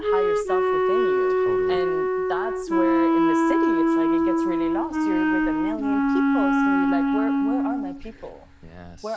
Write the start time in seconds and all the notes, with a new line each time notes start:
0.00 G#4
0.45 F#4
2.67 E4
4.88 D#4
5.76 C#4